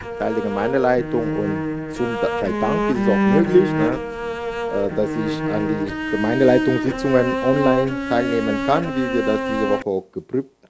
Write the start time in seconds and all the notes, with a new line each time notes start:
0.01 A#3
0.97 D#3
1.95 A#3
2.46 G#3
2.95 G3
3.45 D#3
3.93 A#3
4.89 D#3
5.87 D#4
6.91 C4
7.87 C#4
8.83 C4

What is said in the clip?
Teil der Gemeindeleitung und zum, sei Dank ist es auch möglich, ne, dass ich an die Gemeindeleitungssitzungen online teilnehmen kann, wie wir das diese Woche auch geprobt,